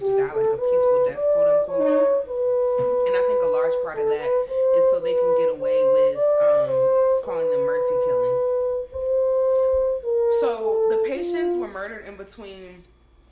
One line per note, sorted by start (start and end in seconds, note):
0.00 0.28 G4
0.32 0.58 A4
0.58 1.13 B4
1.14 1.67 D5
1.67 2.22 C#5
2.26 3.93 B4
3.94 4.19 A4
4.19 4.47 B4
4.47 5.00 C5
5.00 5.56 B4
5.59 6.14 C5
6.14 6.67 D5
6.67 7.23 C5
7.23 8.90 B4
8.92 10.03 C5
10.03 10.57 A#4
10.57 11.12 A4
11.14 11.70 F4